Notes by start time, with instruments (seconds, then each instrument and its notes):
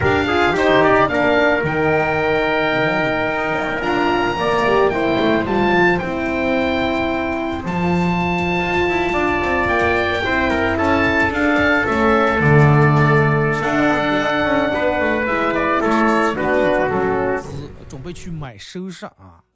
0.00 double bass D4, horn G4, trumpet A#4, oboe F5
0.27 horn F4, trumpet G#4
0.52 double bass D#4, horn D#4, trumpet G4, oboe C5
0.83 oboe D5
1.08 double bass A#3, horn D4, trumpet A#4, oboe F5
1.63 double bass D#3, horn D#4, oboe G5
3.27 double bass D#4
3.81 double bass D4, horn F4, oboe A#5
4.35 double bass A#3, horn A#4, trumpet D5
4.66 horn G4
4.89 horn E4, trumpet C5, oboe G5
5.19 double bass A3
5.45 double bass G3, horn F4, oboe A5
5.71 double bass F3
5.98 double bass C4, horn E4, oboe G5
7.64 double bass F3, horn F4, oboe A5
8.60 double bass F4
8.88 double bass E4
9.12 double bass D4, trumpet D5
9.42 double bass C4
9.67 double bass A#3, oboe G5
10.22 double bass C4, horn E4, trumpet C5
10.49 trumpet A#4
10.77 double bass C#4, trumpet A4, oboe A5
11.30 double bass D4, horn D4, oboe F5
11.84 double bass A3, horn C#4, oboe E5
12.40 double bass D3, horn A3, oboe D5
13.62 horn D4, double bass D4, oboe F#5
14.44 double bass C#4
14.73 double bass B3, trumpet B4
15.00 double bass A3
15.26 double bass G#3, horn E4, oboe E5
15.55 oboe D5
15.80 double bass A3, trumpet A4, oboe C#5
16.34 double bass B3, horn D4, trumpet F#4, oboe B4
16.90 double bass F#3, horn C#4, oboe A4